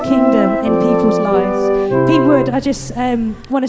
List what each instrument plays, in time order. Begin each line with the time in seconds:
0.00 tuba C4, saxophone C4, horn E4, flute E5
0.63 tuba F3, horn A4, flute D5
1.27 tuba G3, saxophone B3, horn G4
1.89 tuba C3, saxophone E4, flute C5